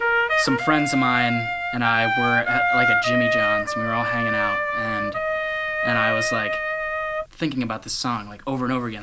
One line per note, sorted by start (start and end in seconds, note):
0.00 0.29 A#4
0.29 0.44 D#5
0.46 0.58 A#4
0.58 1.80 F5
1.83 2.44 G5
2.45 3.03 F5
3.03 3.64 D#5
3.66 5.13 D5
5.13 7.26 D#5